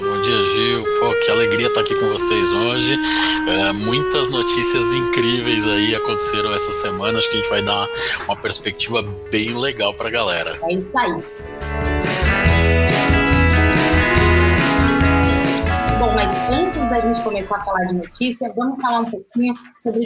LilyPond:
\new Staff \with { instrumentName = "clarinet" } { \time 4/4 \tempo 4 = 111 g'4. gis'8 ais'4 gis'8 g'8 | f'4 dis'2 fis'4 | f'2 dis'4 gis'4~ | gis'4 ais'2 gis'4~ |
gis'1~ | gis'1 | cis'4 dis'4 f'4 cis'4~ | cis'4 b2 ais4 | }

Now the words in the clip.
Bom dia, Gil. Pô, que alegria estar aqui com vocês hoje. É, muitas notícias incríveis aí aconteceram essa semana. Acho que a gente vai dar uma, perspectiva bem legal para a galera. É isso aí. Bom, mas antes da gente começar a falar de notícia, vamos falar um pouquinho sobre